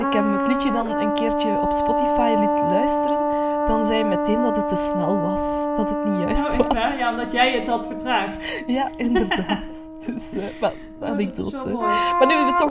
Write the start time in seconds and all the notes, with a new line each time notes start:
0.00 C#4
0.85 D4
6.75 D#4
11.80 F4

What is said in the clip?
ik hem het liedje dan een keertje op Spotify liet luisteren, dan zei hij meteen dat het te snel was. Dat het niet juist oh, was. Ja, omdat jij het had vertraagd. Ja, inderdaad. dus, uh, wel, oh, anekdote. Maar nu we het toch